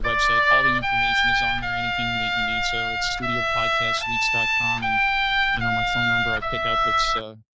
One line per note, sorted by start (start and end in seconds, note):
0.03 0.81 D5
0.81 1.61 G5
1.61 3.21 F5
3.21 4.00 E5
4.00 4.80 A5
4.81 5.60 G5
5.60 6.40 F5
6.41 7.21 E5